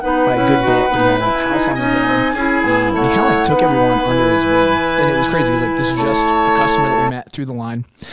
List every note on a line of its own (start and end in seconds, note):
0.00 0.31 B3
0.00 0.31 D#4
0.00 1.74 B4
0.00 1.15 F#5
0.33 0.63 C#4
0.33 0.59 E4
0.59 0.89 D#4
0.59 0.88 F#4
0.89 1.18 B3
0.89 1.19 D#4
1.19 1.48 E4
1.19 1.78 E4
1.19 2.92 G#5
1.49 1.77 D#4
1.74 2.06 C#4
1.74 2.35 D#4
1.74 2.32 D#5
2.06 2.33 C4
2.33 2.62 C#4
2.33 3.50 E4
2.33 2.91 G#4
2.62 2.91 B3
2.92 3.48 A3
2.92 3.48 C#5
2.92 4.07 F#5
3.48 4.06 B3
3.48 4.06 D#4
3.48 5.93 B4
4.06 5.94 E3
4.06 7.09 E4
4.06 5.95 G#5
5.96 7.10 A3
5.96 7.10 C#5
5.96 7.10 A5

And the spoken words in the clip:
by a good bit, but he had a house on his own. Um, he kind of like took everyone under his wing, and it was crazy because like this is just a customer that we met through the line,